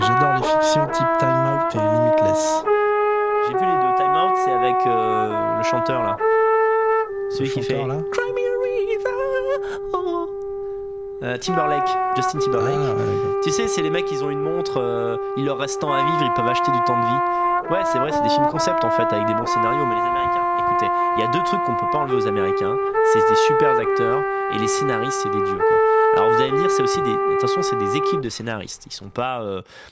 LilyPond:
\new Staff \with { instrumentName = "trombone" } { \time 4/4 \tempo 4 = 68 fis'8 dis'8 e'4 dis'4 gis'4 | fis'2 e'4 a'4 | g'1~ | g'4 fis'4 g'2~ |
g'2 f'2 | e'8 d'8 e'4 f'2~ | f'4 g'4 a'4 g'4~ | g'4 a'4 g'2 | }